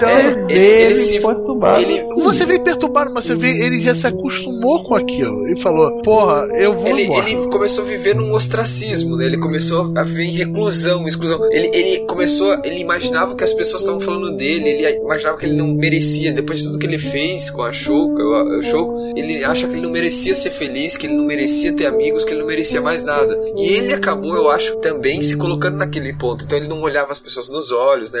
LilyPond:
\new Staff \with { instrumentName = "tuba" } { \time 4/4 \tempo 4 = 74 b4 gis4 ais4 b4 | e4 fis4 b4 ais8 gis8 | ais4 b4 b,4 e4~ | e2 a4 d'8 cis'8 |
b8 a8 g4 a4 d4~ | d4 cis'4 d'4 ais4 | b4 cis'4 d'4 a4 | b8 a8 g4 a4 d4 | }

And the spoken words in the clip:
você É, vê ele- ele, ele se- perturbado. ele- Você vê perturbado, mas você vê ele já se acostumou com aquilo. E falou: Porra, eu vou Ele, embora. ele começou a viver num ostracismo, né? Ele começou a viver em reclusão, exclusão. Ele, ele começou, ele imaginava que as pessoas estavam falando dele, ele imaginava que ele não merecia. Depois de tudo que ele fez com a Shouko, o, o Shouko, ele acha que ele não merecia ser feliz, que ele não merecia ter amigos, que ele não merecia mais nada. E ele acabou, eu acho, também se colocando naquele ponto. Então ele não olhava as pessoas nos olhos, né?